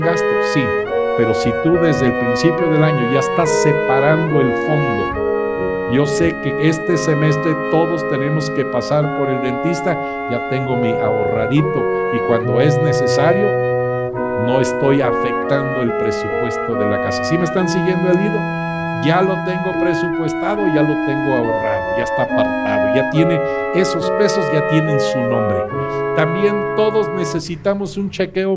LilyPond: <<
  \new Staff \with { instrumentName = "trumpet" } { \time 4/4 \tempo 4 = 70 dis''4 fis''4 dis''4 cis''4 | b'4 cis''4 dis''2~ | dis''2~ dis''8 f''4.~ | f''4. cis''4 dis''4.~ |
dis''8 b'4 cis''8 dis''8 e''4 dis''8~ | dis''8 gis''2. fis''8 | gis''4 a''4 gis''4 e''4 | dis''2 cis''2 | }
  \new Staff \with { instrumentName = "horn" } { \time 4/4 b'4 cis''4. b'4 ais'8~ | ais'8 gis'16 fis'16 f'4 ais'4 gis'4~ | gis'1~ | gis'4. fis'2~ fis'8~ |
fis'2~ fis'8 b'4.~ | b'1~ | b'4 cis''4 dis''4 cis''4~ | cis''4 c''4 gis'2 | }
  \new Staff \with { instrumentName = "trombone" } { \time 4/4 gis'4 fis'2. | dis'4 cis'2. | c'2~ c'8 cis'4.~ | cis'8 b4 ais4 b4.~ |
b8 dis'4 cis'4 gis'4 fis'8~ | fis'8 e'2.~ e'8~ | e'2 dis'4 gis'4 | a'4 gis'8 fis'8 e'2 | }
  \new Staff \with { instrumentName = "tuba" } { \time 4/4 gis4 ais4 b4 fis4 | gis4 ais4 gis8 fis8 gis4~ | gis2~ gis8 cis'4.~ | cis'8 cis4 fis4 b,4.~ |
b,8 b4 ais4 gis8 ais8 b8~ | b8 e2~ e8 e'4 | dis'4 cis'4 c'4 cis'4 | fis4 gis4 cis2 | }
>>